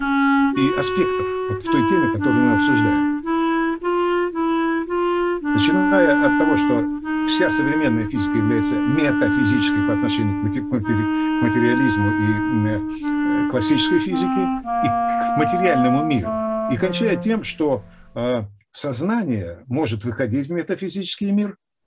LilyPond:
\new Staff \with { instrumentName = "clarinet" } { \time 4/4 \tempo 4 = 111 cis'4 fis'2 e'4 | d'2 e'4 f'4 | e'4 f'4 d'2~ | d'4 dis'2 d'4~ |
d'1 | dis'1 | d'4 dis'4 c'4 ais4~ | ais2 a4 f4 | }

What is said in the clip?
и аспектов вот в той теме, которую мы обсуждаем. Начиная от того, что вся современная физика является метафизической по отношению к материализму и э, классической физике, и к материальному миру. И кончая тем, что э, сознание может выходить в метафизический мир,